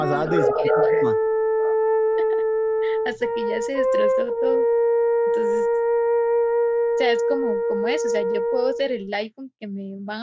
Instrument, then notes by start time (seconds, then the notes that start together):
horn
0.00 F#4
0.29 G#4
0.56 A4
3.20 A#4
3.74 C5
4.27 A#4